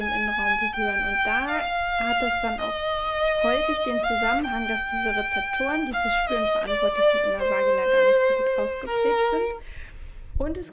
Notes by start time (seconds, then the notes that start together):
0.00 G#5
0.72 G5
1.47 F5
2.58 D#5
4.03 F5
4.43 G5
5.93 F5
6.26 D#5
6.67 D5
7.39 C5
8.85 A#4